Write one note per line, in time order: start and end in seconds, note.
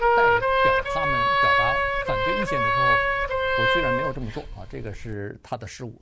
0.00 0.40 A#4
0.40 0.81 C5
0.84 2.05 C#5
2.05 2.45 C5
2.45 3.28 C#5
3.29 4.11 C5